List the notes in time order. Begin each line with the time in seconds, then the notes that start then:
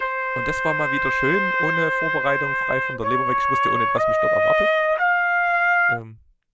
0.00 C5
3.02 C#5
3.97 D#5
4.98 F5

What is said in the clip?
und das war mal wieder schön, ohne Vorbereitung, frei von der Leber weg. Ich wusste ohne, was mich dort erwartet. Ähm,